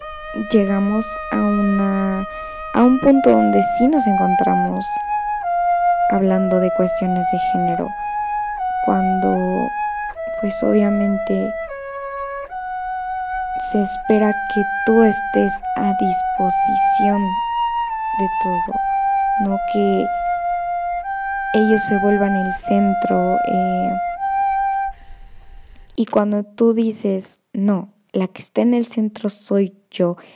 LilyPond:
\new Staff \with { instrumentName = "flute" } { \time 4/4 \tempo 4 = 77 dis''1 | f''4 g''4 gis''4 f''4 | e''4 fis''4 gis''4 fis''4 | gis''4 e''2 cis''4 |
fis''2 g''2 | fis''4 g''4 ais''4 a''4 | g''4 f''2 g''4~ | g''4 f''2 g''4 | }